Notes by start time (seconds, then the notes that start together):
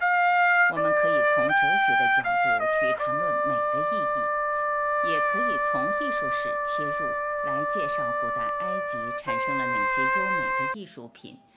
0.00 F5
0.75 D5
1.48 G5
2.24 F5
2.59 D#5
2.99 D5
9.26 C5